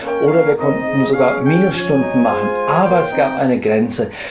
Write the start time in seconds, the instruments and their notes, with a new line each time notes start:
0.00 tuba A#3, trombone C#4, horn A#4
0.06 trumpet G5
0.27 trumpet F5
0.56 tuba C4, trombone D#4, trumpet D#5
0.85 horn G#4
1.12 trombone C#4, tuba C#4, trumpet F5
1.45 trumpet G5
1.72 tuba F3, horn C#5, trumpet G#5
1.99 tuba F#3, trombone D#4
2.25 tuba G#3, trombone F4, horn C5
2.84 tuba A#3, horn C#5, trumpet G5
3.10 tuba C4, trombone D#4, horn D#5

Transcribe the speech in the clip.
Oder wir konnten sogar Minusstunden machen. Aber es gab eine Grenze.